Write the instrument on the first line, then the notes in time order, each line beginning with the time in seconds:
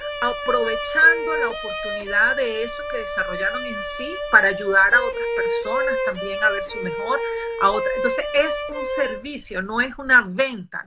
violin
0.00 D5
1.02 A#4
1.50 D#5
2.06 D5
4.90 C5
5.13 A#4
5.63 C5
6.15 D5
6.69 A#4
7.69 C5
8.21 D5
8.72 C5